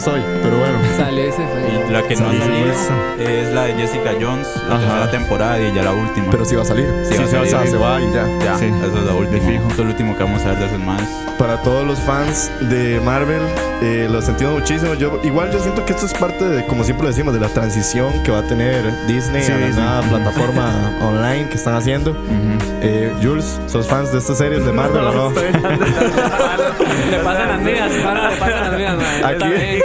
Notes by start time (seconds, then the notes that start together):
0.00 F3 C4 A4 F5
1.05 A3 F4 C5
2.10 A#3 A#4 D5
2.64 C4 E5
3.16 D4 A4 F5
3.71 A3
4.21 A#3 D5 G5
5.27 C4 E4 C5
6.31 F3 F4 A5
9.75 D4 A#4 F5
10.78 D#4 G5
11.87 D4
12.90 C4 C5 G#5
13.94 A#3 G4 G5
15.01 G#3 C5 F5
16.05 A#3 D4 A#4
17.10 D#3 D#4 G5
22.11 G3 D#5
23.71 C#5
24.20 G#3 G#4 C5
25.26 C#3 F4 A#4
26.33 D#3 D#4 G4
26.87 C#4
27.37 G#2 C4 D#4 G#4